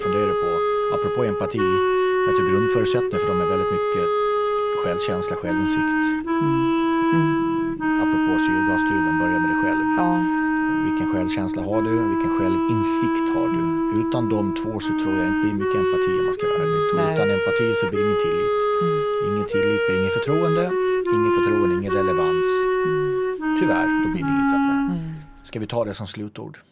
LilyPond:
\new Staff \with { instrumentName = "clarinet" } { \time 4/4 \tempo 4 = 77 gis'2 fis'2 | gis'2. dis'4 | e'2 dis'2~ | dis'2. e'4~ |
e'2. dis'4 | fis'4 gis'4 ais'4 gis'4~ | gis'4 ais'4 gis'8 fis'8 f'4 | fis'2 dis'4 cis'4 | }